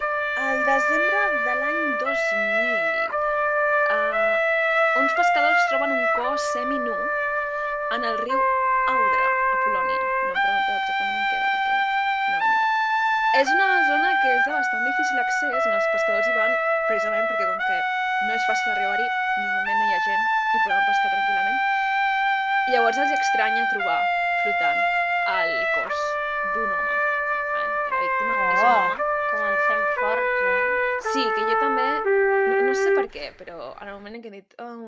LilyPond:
\new Staff \with { instrumentName = "trumpet" } { \time 4/4 \tempo 4 = 58 d''2 e''4 d''4 | e''4 f''8 e''8 d''2 | c''2 g''2 | a''4 g''4 fis''4 e''4~ |
e''4 fis''2 a''4 | g''2. f''4~ | f''8 e''8 d''2 c''4 | d''4 b'4 a'4 g'4 | }